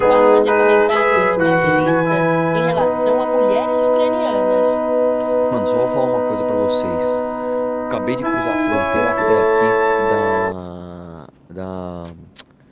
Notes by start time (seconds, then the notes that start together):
0.00 G#3 B3 D#4 G#4
0.46 D#4 G#4 B4
0.88 B4 E5
0.95 G#4
1.14 F#3
1.36 E3 F#4 F#5
1.63 D#3
1.84 E3 G#5
2.05 E4
2.75 B3 D#4 F#5
8.22 E4 G#5
8.45 D#4
8.69 C#4 C#5
8.94 B3
9.16 A3 A5